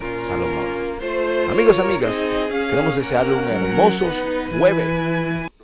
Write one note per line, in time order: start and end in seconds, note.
0.00 0.50 A#2
0.00 0.99 C#4
0.00 0.99 F4
0.00 0.99 A#4
0.52 1.02 A#3
0.99 1.50 A3
0.99 1.98 F4
0.99 1.74 C5
0.99 1.52 C5
1.50 2.00 A#3
1.50 2.02 C#5
1.76 2.01 A#4
1.98 2.50 C4
1.98 2.48 D#4
1.98 2.99 G#4
1.98 2.50 D#5
2.49 3.99 C#4
2.49 3.00 C#4
2.49 3.00 F5
2.99 3.49 A#3
2.99 3.99 A#4
2.99 4.51 F#5
3.49 3.99 F#3
3.99 4.49 B3
3.99 4.52 D#4
3.99 5.48 B4
4.50 5.48 E3
4.50 5.48 E4
4.50 5.48 G#5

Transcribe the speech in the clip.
Salomón. Amigos, amigas, queremos desearle un hermoso jueves,